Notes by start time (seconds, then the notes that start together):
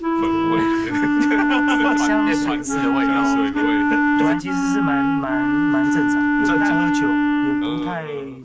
0.00 E4
0.88 D4
2.65 C#4
3.53 D4
4.43 C#4
5.26 D4